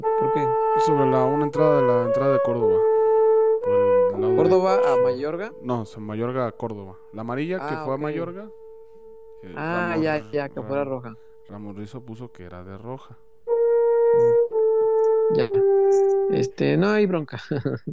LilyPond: \new Staff \with { instrumentName = "horn" } { \time 4/4 \tempo 4 = 116 a'2. b'4 | cis''4 a'2 b'4 | fis'4 b'4 a'2~ | a'1~ |
a'1~ | a'1~ | a'2 ais'2 | a'2 g'2 | }